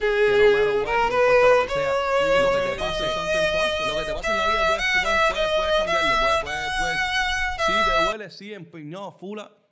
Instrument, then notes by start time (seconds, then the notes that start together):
violin
0.00 G#4
0.85 A#4
1.10 B4
1.68 C#5
2.78 D#5
4.23 E5
4.78 F#5
5.04 E5
5.34 D#5
5.86 E5
6.46 F#5
7.58 E5